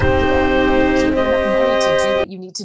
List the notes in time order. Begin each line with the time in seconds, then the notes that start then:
0.00 C4 D#4 G4 C5
1.12 G4 C5 D#5